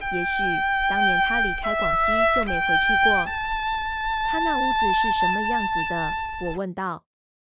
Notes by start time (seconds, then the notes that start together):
0.00 G5
1.63 E5
2.47 G5
3.26 A5